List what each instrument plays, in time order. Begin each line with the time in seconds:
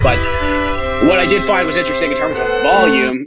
0.00 double bass E4, viola G4, violin B4, oboe E5
0.39 double bass D4
0.75 double bass C4, violin C5
2.32 double bass B3, viola A4, oboe F#5
2.74 double bass A3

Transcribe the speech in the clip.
But what I did find was interesting in terms of volume.